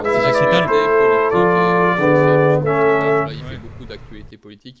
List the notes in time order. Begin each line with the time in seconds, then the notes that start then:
0.00 G#3 E4 B4 E5
0.34 D5
0.64 A3 A4 C5
1.30 F3 F4 D5
1.96 D3 B3 G#4
2.62 A3 C#4 A4 E5